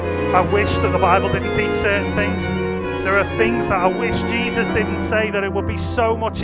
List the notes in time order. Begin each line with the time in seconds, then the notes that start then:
0.00 G#3 D#4 G#4 B4
0.48 A#3 C#4 F#4 C#5
0.94 B3 D#5
1.41 G#3 G#4 F5
1.87 F#3 C#4 A#4 F#5
2.10 B4
2.35 F#4 A#4
2.79 C#4 B4 G#5
3.05 C#5
3.15 D#5
3.27 C#3 F4 C#5
3.48 G#4
3.74 F#3 C#4 A#4 F#5